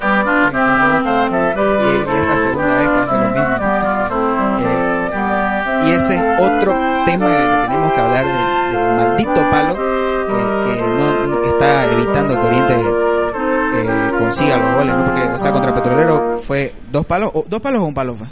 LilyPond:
<<
  \new Staff \with { instrumentName = "flute" } { \time 4/4 \tempo 4 = 117 d''4 e''4 f''8 e''8 d''4 | c''4 d''4 e''4 d''4 | c''4 d''2 e''4 | f''4 g''4 f''4 g''4 |
a''4 f''4 g''4 dis''4~ | dis''2 d''4. dis''8 | f''4 d''4 c''4 ais'4 | c''4 gis'4 g'4 f'4 | }
  \new Staff \with { instrumentName = "oboe" } { \time 4/4 g'8 f'8 g'4 c''8 a'8 b'4 | a'4 g'8 f'8 e'8 fis'8 g'8 f'8 | e'4 a'4 g'2 | a'8 b'8 c''4 d''4 c''4~ |
c''2 d''4 c''4 | ais'4 c''4 ais'2 | c''4 ais'4 a'4 g'8 f'8 | g'4 f'4 dis'2 | }
  \new Staff \with { instrumentName = "clarinet" } { \time 4/4 g8 d'8 c'2 g'8 f'8 | e'4 d'4 g8 a8 b4 | c'2 b4 c'4~ | c'8 d'8 e'4 a'4 g'4 |
f'2 d'4 g'4~ | g'4 f'2 g'4 | f'2 dis'4 e'8 f'8 | c'2 ais2 | }
  \new Staff \with { instrumentName = "bassoon" } { \time 4/4 b4 c'8 b8 a8 f8 g4 | a4 b4 c'4 g4 | a8 g8 f4 g4 c'4 | a4 c'4 d'4 e'4 |
f'4 a4 b4 c'4 | g4 a4 ais4 a8 g8 | a4 ais4 c'4 cis'4 | e4 f4 g8 gis8 ais4 | }
>>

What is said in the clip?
que, que rebota la pelota. Y, y es la segunda vez que hace lo mismo, ¿no? Sí. Este, y ese es otro tema en el que tenemos que hablar del, del maldito palo que, que no, no- está evitando que Oriente eh, consiga los goles, ¿no? Porque, o sea, contra Petrolero fue dos palos, o, dos palos o un palo fue.